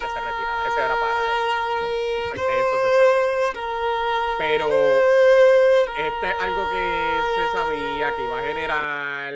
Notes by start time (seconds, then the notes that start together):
0.00 A#4
2.36 C5
3.54 A#4
4.70 C5
5.87 A#4